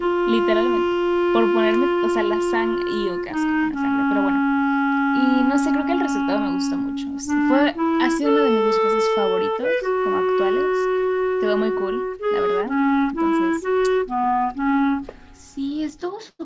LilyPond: \new Staff \with { instrumentName = "clarinet" } { \time 4/4 \tempo 4 = 128 f'1~ | f'2. dis'4 | cis'1~ | cis'2.~ cis'8 d'8~ |
d'8 e'4 a'2~ a'8~ | a'8 b'8 fis'2.~ | fis'2 gis'4 cis'4 | e'4 fis'4 b4 cis'4 | }